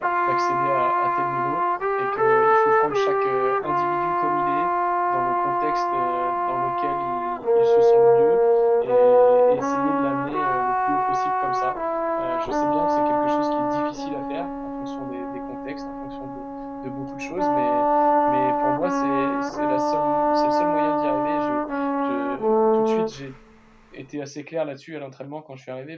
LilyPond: \new Staff \with { instrumentName = "trombone" } { \time 4/4 \tempo 4 = 83 f'2~ f'8 g'8 a'4 | g'4 f'2.~ | f'2~ f'16 ais4.~ ais16~ | ais16 b4 cis'4 fis'4.~ fis'16~ |
fis'16 e'4 d'2 cis'8.~ | cis'1 | d'2 cis'4 d'4~ | d'2 cis'4 a4 | }